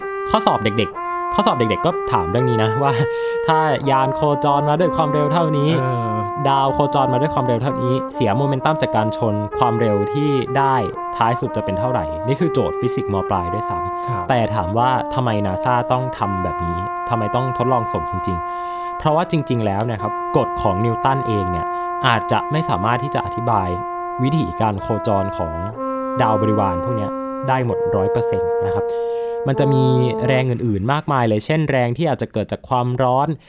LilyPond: \new Staff \with { instrumentName = "trombone" } { \time 4/4 \tempo 4 = 63 g'4 f'4 g'8 a'8 ais'4 | dis'8 d'8 c'4 f'4 d'4 | c'8 d'8 dis'4 gis'4 g'8 f'8 | dis'4 g'4 f'4 dis'8 d'8 |
dis'4 f'2. | e'4 f'2.~ | f'2 e'4 c'4~ | c'4 ais2 a4 | }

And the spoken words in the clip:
ข้อสอบเด็กๆข้อสอบเด็กๆก็ถามเรื่องนี้นะว่าถ้ายานโคจรมาด้วยความเร็วเท่านี้เออดาวโคจรมาด้วยความเร็วเท่านี้ เสียโมเมนตัมจากการชนความเร็วที่ได้ท้ายสุดจะเป็นเท่าไหร่ นี่คือโจทย์ฟิสิกส์มปลายด้วยซ้ำครับแต่ถามว่าทำไมนาซาต้องทำแบบนี้ทำไมต้องทดลองส่งจริงๆ เพราะว่าจริง ๆ แล้วเนี่ยนะครับกฎของนิวตันเองเนี่ยอาจจะไม่สามารถที่จะอธิบายวิธีการโคจรของดาวบริวารพวกเนี้ยได้หมดร้อยเปอร์เซ็นต์นะครับมันจะมีแรงอื่นๆ มากมายเลย เช่นแรงที่อาจจะเกิดจากความร้อน